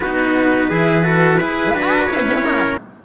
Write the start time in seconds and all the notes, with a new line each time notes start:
0.00 B3 D#4 F#4 B4
0.69 E3 E4 G#4
1.03 F#4 A4
1.38 E4 G#4 B4
1.73 D4 F#4
2.06 C#4 E4 C#5
2.43 A#4